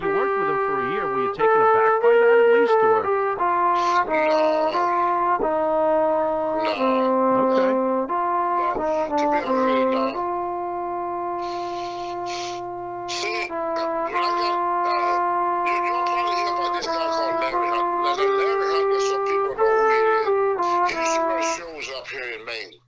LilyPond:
\new Staff \with { instrumentName = "trombone" } { \time 4/4 \tempo 4 = 89 g'2 a'4 ais'4 | a'8 g'8 f'4 dis'4 f'4 | dis'2 c'2 | f'4 dis'8 d'8 c'4 f'4~ |
f'1 | e'4 f'2.~ | f'4 e'4 f'4 g'4~ | g'4 a'4 g'8 f'8 e'4 | }